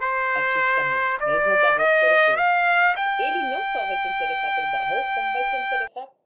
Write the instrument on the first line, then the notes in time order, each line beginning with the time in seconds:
trumpet
0.00 C5
1.20 D5
1.78 D#5
2.36 F5
2.96 G5